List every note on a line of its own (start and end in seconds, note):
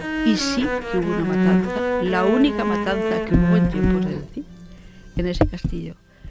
0.00 0.38 D#4
0.38 0.59 C#4
0.64 0.81 B3
0.81 1.02 A#3
1.03 1.23 G#3
1.23 1.64 F#3
1.64 2.06 B3
2.08 2.46 A3
2.46 2.86 G#3
2.86 3.28 A3
3.30 3.71 F3
3.72 4.13 F#3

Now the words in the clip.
Y sí que hubo una matanza, la única matanza que hubo en tiempos del Cid, en ese castillo.